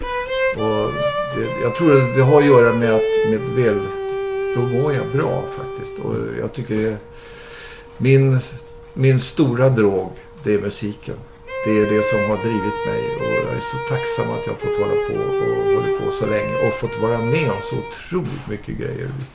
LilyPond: \new Staff \with { instrumentName = "violin" } { \time 4/4 \tempo 4 = 107 b'8 c''8 d''4. c''4. | b'4 a'4 g'2~ | g'2. ais'4~ | ais'1~ |
ais'1~ | ais'8 c''4. ais'4. c''8 | ais'2 gis'4 g'4~ | g'4 c''4 ais'2 | }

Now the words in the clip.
Och det, jag tror det har att göra med att med väl, då mår jag bra faktiskt. Och jag tycker det, min, min stora drog, det är musiken. Det är det som har drivit mig och jag är så tacksam att jag har fått hålla på och hållit på så länge och fått vara med om så otroligt mycket grejer.